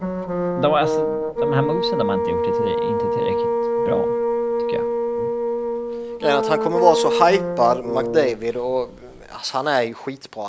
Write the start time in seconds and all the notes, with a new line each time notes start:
0.00 F#3
0.26 F3
0.78 D#3
1.35 A#3
6.20 A3
6.71 A#3
7.28 F3
7.80 A#2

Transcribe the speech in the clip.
De, alltså, de här movesen de har inte gjort det till, inte tillräckligt bra. Grejen att han kommer vara så hypad, McDavid, och alltså, han är ju skitbra.